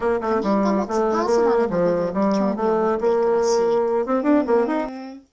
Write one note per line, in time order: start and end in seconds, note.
0.00 0.20 A#3
0.20 0.42 A3
0.43 0.85 G3
0.88 1.25 A3
1.25 1.68 A#3
1.69 2.12 F3
2.13 2.56 G3
2.56 2.98 A3
3.00 4.06 A#3
4.06 4.22 C4
4.22 4.44 D4
4.46 4.67 A#3
4.67 4.88 D#4